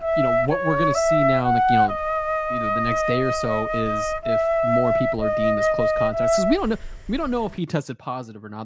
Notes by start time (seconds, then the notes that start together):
0.00 E5
0.49 C#5
0.94 E5
1.43 F#5
1.87 D#5
4.22 E5
5.17 D#5
6.11 E5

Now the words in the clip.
you know what we're gonna see now, like you know, either the next day or so, is if more people are deemed as close contacts because we don't know we don't know if he tested positive or not.